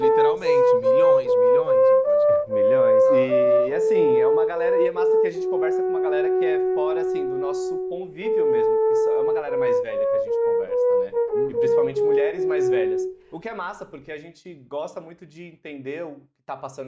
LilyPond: \new Staff \with { instrumentName = "horn" } { \time 4/4 \tempo 4 = 146 a'4 b'4 c''4 b'4 | c''4 d''4 c''2 | d''4 a'2 b'4 | a'4 fis'2.~ |
fis'1 | a'2. b'4 | cis''4 ais'4 b'4 ais'8 gis'8 | ais'4 gis'4 fis'2 | }